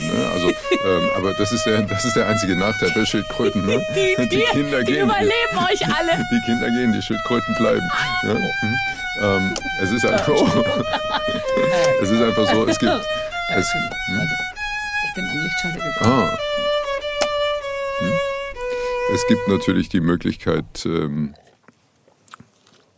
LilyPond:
\new Staff \with { instrumentName = "violin" } { \time 4/4 \tempo 4 = 97 dis''4 cis''4 dis''4 e''4 | fis''4 dis''2.~ | dis''8 e''8 fis''2~ fis''8 e''8~ | e''8 fis''4 g''4 fis''4 g''8~ |
g''8 d''4 dis''4 c''4 d''8~ | d''8 dis''4 f''4 fis''4 gis''8~ | gis''8 fis''4 e''4 d''8. cis''16 d''8~ | d''8 cis''4. b'2 | }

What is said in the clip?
Ne? Also, ähm, aber das ist, der, das ist der einzige Nachteil bei Schildkröten. Ne? Die, die, Kinder die gehen. überleben euch alle. Die Kinder gehen, die Schildkröten bleiben. Ja? Hm. Ähm, es ist einfach, oh. es ist einfach so, es gibt. Äh, Es, Entschuldigung, warte. Ich bin an den Lichtschalter gekommen. ah. Hm? Es gibt natürlich die Möglichkeit, ähm,